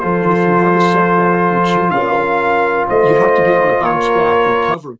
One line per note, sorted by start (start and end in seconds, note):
0.00 1.91 F3
0.00 4.74 F4
0.00 1.92 A4
0.00 1.90 C5
1.90 2.87 C#4
1.90 2.88 A#4
1.90 2.85 F5
2.88 3.81 A3
2.88 3.82 C5
2.88 3.84 D#5
3.81 4.74 A#3
3.81 4.74 A#4
3.81 4.74 C#5